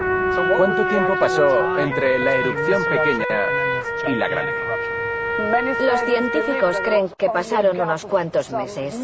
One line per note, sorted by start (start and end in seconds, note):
0.00 1.90 F#4
1.90 2.54 B4
2.55 3.18 A#4
3.18 3.82 B4
3.84 7.01 A#4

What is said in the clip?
¿Cuánto tiempo pasó entre la erupción pequeña y la grande? Los científicos creen que pasaron unos cuantos meses.